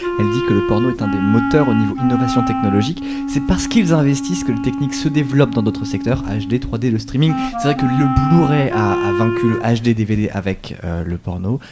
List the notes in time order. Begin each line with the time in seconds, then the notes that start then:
0.00 F4
0.97 C#4
1.94 C4
2.90 C#4
7.25 C4
7.51 A#3
7.75 C4
8.68 F4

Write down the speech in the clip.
Elle dit que le porno est un des moteurs au niveau innovation technologique. C'est parce qu'ils investissent que les techniques se développent dans d'autres secteurs, HD, 3D, le streaming. C'est vrai que le Blu-ray a, a vaincu le HD DVD avec euh, le porno.